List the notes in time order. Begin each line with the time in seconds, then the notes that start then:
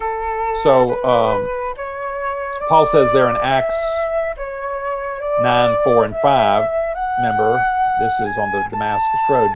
0.00 A4
0.87 B4
1.76 C#5
2.59 D5
3.48 E5
4.36 C#5
5.20 D5
6.11 E5
6.94 F#5
8.24 G#5
8.72 A5